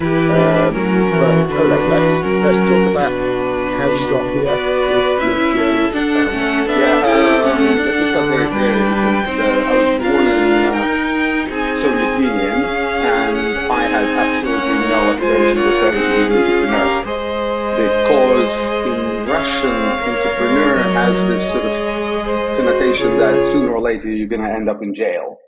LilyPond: <<
  \new Staff \with { instrumentName = "violin" } { \time 4/4 \tempo 4 = 81 b'4 ais'4 b'4 ais'4 | b'2 d''4 e''4 | fis''4 e''8 g''8 fis''4. g''8~ | g''4. f''4 g''4 gis''8~ |
gis''8 f''4. fis''8 gis''4 fis''8~ | fis''8 gis''8 fis''4 f''4 dis''4~ | dis''2 f''2 | dis''2. cis''4 | }
  \new Staff \with { instrumentName = "violin" } { \time 4/4 g'4 fis'2.~ | fis'2 b'4. a'8~ | a'2.~ a'8 b'8~ | b'8 c''4 ais'2 gis'8~ |
gis'2.~ gis'8 cis''8~ | cis''8 c''8 cis''8 gis'4 ais'8 c''4~ | c''2 cis''2~ | cis''2 c''4 gis'4 | }
  \new Staff \with { instrumentName = "viola" } { \time 4/4 e'8 d'8 cis'4 d'4 cis'4 | d'2 fis'4 e'4 | d'8 cis'8 d'8 e'8 cis'8 d'4.~ | d'8 dis'4 f'4 dis'4.~ |
dis'8 cis'2 dis'4 cis'8 | dis'8 f'4 dis'8 f'8 g'8 gis'4~ | gis'2. ais'4~ | ais'4 gis'4. fis'8 f'4 | }
  \new Staff \with { instrumentName = "cello" } { \time 4/4 e4 fis8 e8 d8 e8 fis4 | b,2 b4 cis'4 | d'8 a8 b8 cis'8 a8 d'8 d8 g8~ | g8 c'4 d'4 dis'4 c'8~ |
c'8 cis'2 c'4 ais8~ | ais8 gis8 ais8 c'8 cis'4 gis4~ | gis2 cis'8 c'8 ais8 gis8 | fis4 gis2 cis4 | }
>>